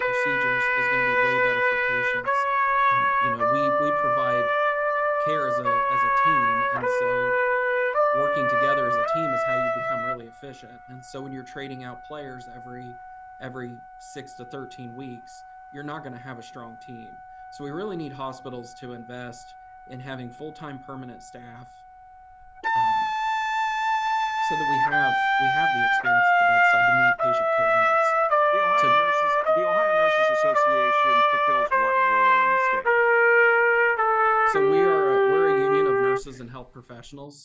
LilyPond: \new Staff \with { instrumentName = "trumpet" } { \time 4/4 \tempo 4 = 53 b'2 cis''4 d''4~ | d''4 cis''4 b'4 d''4 | e''4 fis''2.~ | fis''1~ |
fis''1 | a''2 g''4 f''4 | e''4 d''4 dis''4 d''4 | c''4 ais'4 a'8 g'4. | }